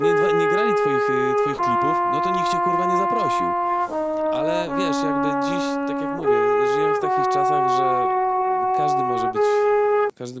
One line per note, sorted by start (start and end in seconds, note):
0.00 1.56 G#4
1.58 3.90 F4
3.90 4.66 D#4
4.66 6.22 C#4
6.23 7.01 G#4
7.01 9.34 F#4
9.34 10.10 G#4